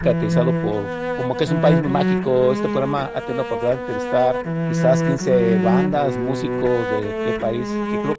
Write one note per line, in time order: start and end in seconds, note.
0.01 0.73 E3
0.73 1.46 B3
1.46 1.83 E3
1.86 2.22 F#3
2.22 2.96 G#3
3.00 3.72 A#3
3.72 4.44 B3
4.44 5.19 E3
5.19 5.91 F#3
5.91 6.65 B2
6.67 7.02 B3
7.02 7.39 A3
7.42 8.15 G#3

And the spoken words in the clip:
caracterizado por como que es un país muy mágico. Este programa ha tenido la oportunidad de entrevistar quizás 15 bandas, músicos de qué país, y creo